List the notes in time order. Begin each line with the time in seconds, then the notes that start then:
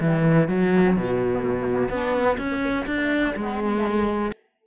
0.00 E3
0.48 F#3
0.96 B2
1.89 B3
2.37 C#4
2.86 D4
3.36 G#3